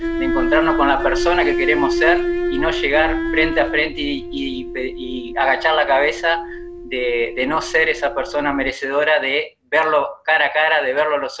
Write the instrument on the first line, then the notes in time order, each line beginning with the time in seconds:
viola
0.00 E4
0.97 F4
2.92 E4
3.88 F4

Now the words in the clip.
de encontrarnos con la persona que queremos ser y no llegar frente a frente y, agachar la cabeza de, no ser esa persona merecedora, de verlo cara a cara, de verlo a los